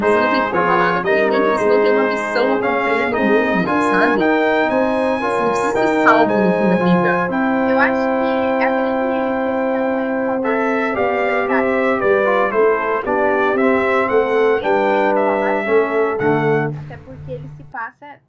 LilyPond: <<
  \new Staff \with { instrumentName = "trumpet" } { \time 4/4 \tempo 4 = 115 c''4 cis''4 dis''8 cis''8 c''4~ | c''4 f''4 dis''4 gis''4 | g''4 gis''2 g''4 | gis''2 g''2~ |
g''1 | e''4 f''4 e''4 d''4 | c''4 d''4 e''4 fis''4 | g''4 e''2 fis''4 | }
  \new Staff \with { instrumentName = "horn" } { \time 4/4 gis'2 ais'4 gis'4~ | gis'2. ais'4~ | ais'4 c''4 ais'2 | c''1~ |
c''1~ | c''4 d''4 c''4 b'4 | a'4 g'2 a'4 | b'2 a'2 | }
  \new Staff \with { instrumentName = "trombone" } { \time 4/4 dis'4 f'4 dis'2~ | dis'4 cis'4 dis'4 f'4 | dis'2 f'4 dis'4~ | dis'4 f'4 e'2~ |
e'1 | a'4 g'2~ g'8 f'8 | e'4 d'4 c'2 | d'2 cis'4 a4 | }
  \new Staff \with { instrumentName = "tuba" } { \time 4/4 gis4 f4 g4 gis4~ | gis4 cis'4 c'4 d'4 | dis'4 c'4 cis'4 dis'4 | gis4 f4 c'2~ |
c'1~ | c'4 b4 c'4 g4 | a4 b4 c'4 a4 | g2 a4 d4 | }
>>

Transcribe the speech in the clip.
você não tem que provar nada para ninguém, que você não tem uma missão a cumprir no mundo, sabe? Uhum. Você não precisa ser salvo no fim da vida. Eu acho que a grande questão é falar sobre liberdade. O que esse livro vem trazer pra gente talvez seja falar sobre liberdade. Até porque ele se passa